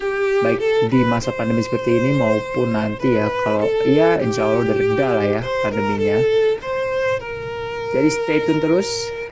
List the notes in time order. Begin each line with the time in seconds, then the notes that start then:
0.00 G4
0.59 A4
0.90 B4
1.22 C5
2.99 B4
3.61 A4
4.19 G4
5.41 C5
5.71 A#4
5.98 A4
6.61 C5
7.19 A#4